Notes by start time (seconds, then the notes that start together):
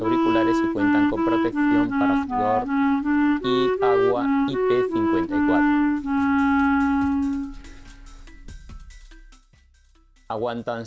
0.00 E4
0.75 D4
1.12 E4
1.52 D4
1.86 C#4
2.26 B3
2.64 C#4
3.01 D4
3.40 F#4
3.77 G4
4.14 C#4
4.50 F#4
4.88 E4
5.27 D4
6.01 C#4